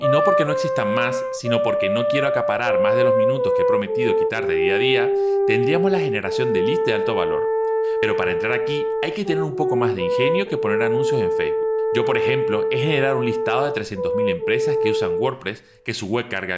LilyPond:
\new Staff \with { instrumentName = "horn" } { \time 4/4 \tempo 4 = 125 d''4 c''2 d''4~ | d''4. c''4. b'4 | a'4 g'2.~ | g'4 a'2.~ |
a'2.~ a'16 g'8 fis'16~ | fis'8. b'4 a'2~ a'16~ | a'1~ | a'4 b'4 a'2 | }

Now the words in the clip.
y no porque no existan más, sino porque no quiero acaparar más de los minutos que he prometido quitar de día a día, tendríamos la generación de leads de alto valor. Pero para entrar aquí hay que tener un poco más de ingenio que poner anuncios en Facebook. Yo, por ejemplo, he generado un listado de 300.000 empresas que usan WordPress, que su web carga